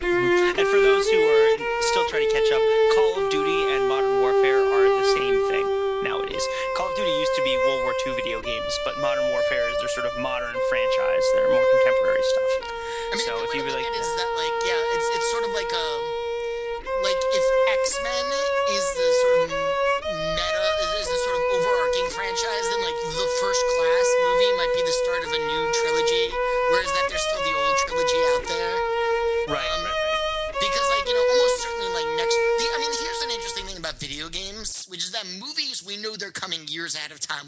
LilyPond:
\new Staff \with { instrumentName = "violin" } { \time 4/4 \tempo 4 = 57 f'8 g'8 a'8 ais'8 a'4 g'4~ | g'2 c''2 | d''2 c''2 | ais'1 |
c''4 cis''4 b'8 cis''8 dis''4 | b'4 ais'4 b'2 | ais'4 b'8 cis''16 dis''16 cis''8 b'8 ais'4 | dis''4 cis''8 b'8 ais'2 | }